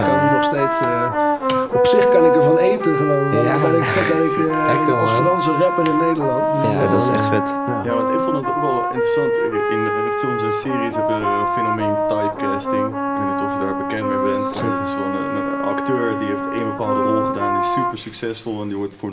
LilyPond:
\new Staff \with { instrumentName = "trombone" } { \time 4/4 \tempo 4 = 107 d'4 e'4 d'8 c'8 b4~ | b4 g'2. | f'2. dis'4 | cis'2 c'4 f'4 |
ais'4 gis'2 cis'8 dis'8 | f'4 dis'4 cis'8 c'8 cis'4~ | cis'4 c'4 cis'2~ | cis'2 c'4 f'4 | }